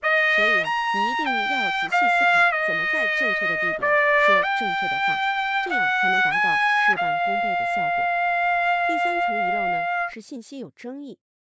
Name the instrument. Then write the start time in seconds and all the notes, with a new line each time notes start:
trumpet
0.02 D#5
0.64 A#5
1.25 G5
1.91 F5
2.51 D#5
3.81 D5
4.42 G5
5.70 F#5
6.31 G#5
6.96 F5